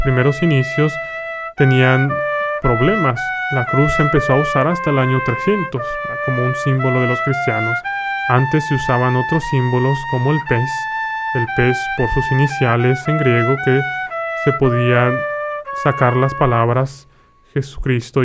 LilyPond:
\new Staff \with { instrumentName = "trumpet" } { \time 4/4 \tempo 4 = 115 e''2. fis''4 | d''4 e''4 fis''4 e''4 | d''4 c''2 d''4~ | d''4 e''4 f''4 g''4 |
a''2 ais''2 | a''2 g''4 a''4 | g''8 fis''8 e''4 fis''4 e''4 | d''2 cis''2 | }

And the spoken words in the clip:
primeros inicios tenían problemas. La cruz se empezó a usar hasta el año 300 como un símbolo de los cristianos. Antes se usaban otros símbolos como el pez, el pez por sus iniciales en griego que se podía sacar las palabras Jesucristo,